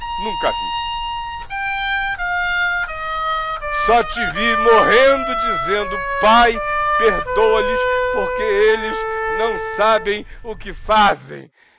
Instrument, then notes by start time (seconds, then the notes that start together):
oboe
0.00 A#5
1.49 G5
2.18 F5
2.87 D#5
3.60 D5
3.99 D#5
4.15 F5
4.34 D5
5.06 E5
5.77 C#5
6.54 D5
7.25 B4
8.66 A4